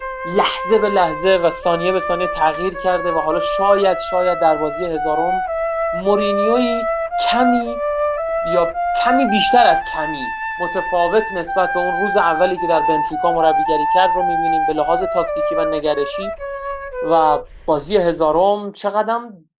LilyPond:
\new Staff \with { instrumentName = "flute" } { \time 4/4 \tempo 4 = 110 c''2. d''4~ | d''4 cis''4 d''4 e''4~ | e''4 fis''4 e''4 d''4 | e''4 f''4 d''4 e''4 |
f''4 g''4 a''2~ | a''4 g''2 a''4 | fis''8 g''8 a''4 g''4 fis''8 e''8 | d''4 cis''8 d''16 e''16 cis''4 b'4 | }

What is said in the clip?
لحظه به لحظه و ثانیه به ثانیه تغییر کرده و حالا شاید شاید در بازی هزارم مورینیوی کمی یا کمی بیشتر از کمی متفاوت نسبت به اون روز اولی که در بنفیکا مربیگری کرد رو می‌بینیم به لحاظ تاکتیکی و نگرشی و بازی هزارم چقدر